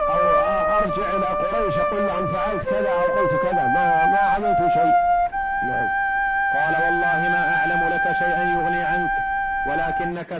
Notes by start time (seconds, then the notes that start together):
0.00 D5
0.42 D#5
0.87 D5
2.65 C5
3.50 G5
4.41 F5
5.30 G5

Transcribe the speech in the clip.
أو أرجع إلى قريش أقول لهم فعلت كذا أو قلت كذا. ما ما عملت شيء. نعم. قال والله ما أعلم لك شيئا يغني عنك ولكنك